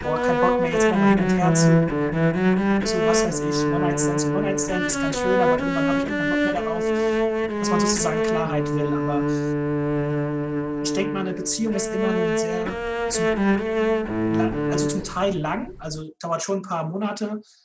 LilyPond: \new Staff \with { instrumentName = "cello" } { \time 4/4 \tempo 4 = 128 b4. a8 g8 fis8 e4 | d8 e8 fis8 g8 a4 d4~ | d2 d'8 cis'8 b4 | cis'4 d'4 a2 |
gis4 a4 d2~ | d1~ | d4 a2 ais4 | a8 g8 a4 a,4 d4 | }